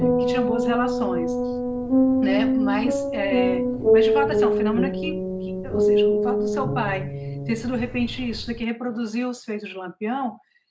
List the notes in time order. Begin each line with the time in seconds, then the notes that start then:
0.00 B3
1.90 C4
2.84 C#4
3.30 B3
3.84 A3
4.30 G#3
4.74 F#3
5.72 G#3
6.65 C#3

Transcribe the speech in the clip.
que tinha boas relações, né? Mas, é, mas de fato, assim, é um fenômeno que, que, ou seja, o fato do seu pai ter sido repentista, que reproduziu os feitos de Lampião,